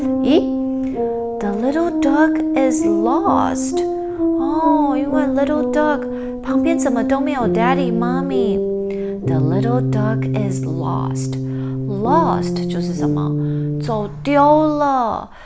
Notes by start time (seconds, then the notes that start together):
0.00 C4
0.94 A#3
1.87 D#4
2.78 E4
3.25 C4
3.71 F4
4.16 E4
4.61 D4
5.09 C4
5.54 B3
6.46 C4
7.41 F3
8.29 G3
9.25 C3
12.04 F3
12.94 D3